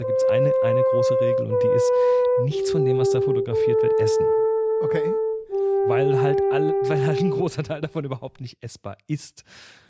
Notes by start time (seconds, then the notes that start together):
0.00 C5
1.48 B4
2.50 G4
3.49 A4
5.49 G4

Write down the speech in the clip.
Da gibt's eine eine große Regel und die ist nichts von dem, was da fotografiert wird, Essen. Okay. Weil halt all, weil halt ein großer Teil davon überhaupt nicht essbar ist.